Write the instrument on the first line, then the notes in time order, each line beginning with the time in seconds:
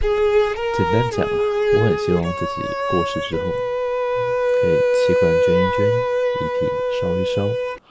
violin
0.01 G#4
0.56 A#4
1.11 G#4
2.23 C#5
3.32 B4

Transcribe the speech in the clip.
简单讲啊，我很希望自己过世之后，可以器官捐一捐，遗体烧一烧。